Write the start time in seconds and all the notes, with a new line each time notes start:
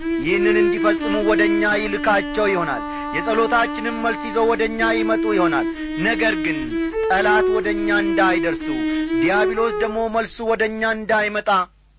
0.00 E4
0.29 F4
0.76 E4
0.99 D4
1.21 E4
1.69 D4
4.80 E4
5.74 D#4
6.70 E4
6.92 A4
7.15 F#4
7.64 E4
8.60 D#4
9.08 E4
9.30 F#4
9.54 G#4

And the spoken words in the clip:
ይህንን እንዲፈጽሙ ወደ እኛ ይልካቸው ይሆናል። የጸሎታችንን መልስ ይዘው ወደ እኛ ይመጡ ይሆናል። ነገር ግን ጠላት ወደ እኛ እንዳይደርሱ ዲያብሎስ ደግሞ መልሱ ወደ እኛ እንዳይመጣ